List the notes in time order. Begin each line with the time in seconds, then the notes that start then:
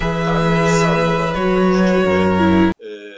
0.00 E3 G#4 B4 E5
1.34 F#3 F#4 C#5
2.05 F#2 A#4
2.39 E4